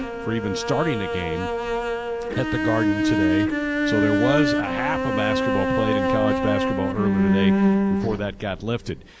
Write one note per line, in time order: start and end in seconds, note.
0.00 2.31 A#3
2.33 3.48 D#4
3.49 4.64 D4
4.64 6.94 C4
6.95 8.10 G3